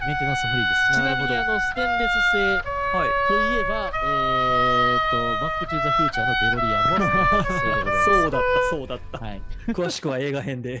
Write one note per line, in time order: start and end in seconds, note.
0.00 1.75 F#5
1.75 2.62 F5
2.64 3.92 C#5
3.92 5.67 D#5
5.67 6.11 E5
6.13 6.56 F#5
6.56 6.99 E5
6.99 7.43 D5
7.43 7.85 C#5
7.85 8.29 D5
8.32 8.75 B4